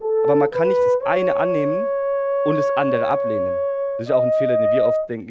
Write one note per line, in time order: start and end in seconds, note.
0.00 0.51 A4
0.52 1.00 B4
1.00 4.05 C#5
4.06 5.08 D#5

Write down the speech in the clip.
Aber man kann nicht das eine annehmen und das andere ablehnen. Das ist auch ein Fehler, den wir oft, denke